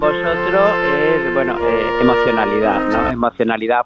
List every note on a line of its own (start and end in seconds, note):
0.00 1.57 F3
0.00 2.60 F4
0.00 1.54 A4
0.00 1.58 C5
1.54 2.61 A#3
1.54 2.85 A#4
1.54 2.60 D5
2.60 3.11 C4
2.60 3.11 D#4
2.60 3.11 D#5
2.89 3.11 A4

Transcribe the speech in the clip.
vosotros es, bueno, eh, emocionalidad, ¿no? Emocionalidad